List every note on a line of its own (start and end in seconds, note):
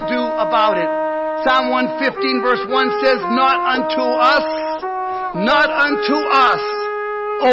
0.00 2.14 D#4
2.15 2.68 G4
2.69 3.21 G#4
3.21 3.74 F4
3.76 4.81 D#4
4.81 5.33 F#4
5.33 5.87 D#4
5.89 7.48 G#4